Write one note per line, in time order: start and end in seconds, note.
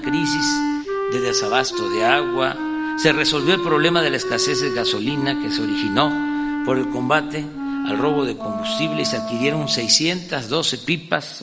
0.00 0.83 D4
0.84 1.67 G4
1.69 2.52 F4
2.52 3.35 D#4
3.36 4.17 F4
4.17 5.00 F#4
5.02 7.52 D4
7.52 8.35 C#4
8.35 10.02 A3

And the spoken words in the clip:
crisis de desabasto de agua, se resolvió el problema de la escasez de gasolina que se originó por el combate al robo de combustible y se adquirieron 612 pipas